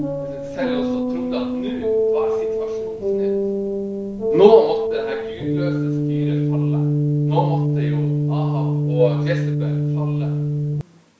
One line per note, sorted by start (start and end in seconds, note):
0.00 0.60 C#4
0.61 1.80 B3
1.80 3.00 A3
3.00 4.19 G3
4.19 5.39 A3
5.40 10.80 D3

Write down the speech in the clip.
til selv også trodde at nå var situasjonen snudd. Nå måtte denne gudløse styret falle. Nå måtte jo Ahab og Jezebel falle.